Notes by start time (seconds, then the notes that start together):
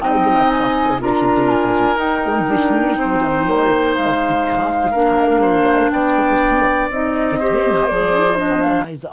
0.00 C4 D#4 D#5 G5
0.49 G#5
0.98 D4 F4 A#4 A#5
1.49 G#5
1.96 D#4 G5
2.48 D4
2.97 C4 C5
3.47 A#3
3.94 G#3 F5
4.91 A#3 D4 A#4
5.41 C5
5.90 B3 D5 G5
6.89 C4 D#4 D#5
7.39 G4 C5
7.88 F3 G#4 D5
8.36 D4 D#5
8.61 F5